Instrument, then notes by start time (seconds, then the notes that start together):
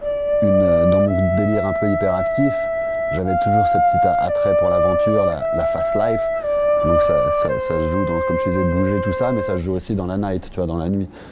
flute
0.00 D5
1.07 E5
3.23 F5
4.28 D5
5.36 E5
6.42 D5
7.48 C5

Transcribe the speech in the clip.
une, dans mon délire un peu hyperactif, j'avais toujours ce petit attrait pour l'aventure, la, fast life. Donc ça, ça, se joue dans, comme je disais, bouger, tout ça, mais ça se joue aussi dans la night, tu vois, dans la nuit.